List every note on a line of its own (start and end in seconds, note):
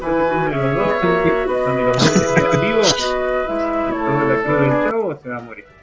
0.00 0.50 E3
0.00 0.27 E4
0.00 0.49 B4
0.00 0.50 G#5
0.27 0.51 F#4
0.50 0.76 C#4
0.50 1.00 G#4
0.50 1.47 C#5
0.50 1.48 E5
0.77 1.01 B3
1.00 1.46 A#3
1.00 1.98 F#4
1.46 1.95 B3
1.46 3.93 B4
1.46 1.98 D#5
1.98 2.95 E3
1.98 2.98 G#4
1.98 2.97 E5
2.95 3.44 B3
2.95 3.45 F#4
2.95 3.47 D#5
3.45 3.94 G#3
3.45 4.43 E4
3.45 3.91 E5
3.91 4.43 A3
3.91 4.68 A4
3.91 4.40 C#5
4.43 4.91 B3
4.43 4.91 D4
4.43 4.91 D5
4.68 4.91 G#4